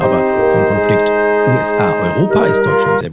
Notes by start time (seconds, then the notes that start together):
0.00 C4 D#4 G4 C5
0.38 A#3
0.72 G#3 G#4
2.27 G3 A#4
2.65 F4